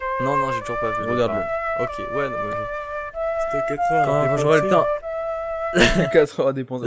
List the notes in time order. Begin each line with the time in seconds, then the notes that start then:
0.00 C5
0.61 D5
1.26 E5
1.87 D5
3.13 E5
3.77 F5
4.05 E5
4.36 D5
5.01 E5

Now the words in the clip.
Non, non, j'ai toujours pas vu. le Regarde-le. Ok, ouais, non, mais je- C'était 4 heures. quand, quand j'aurai le temps. 4 heures à dépenser.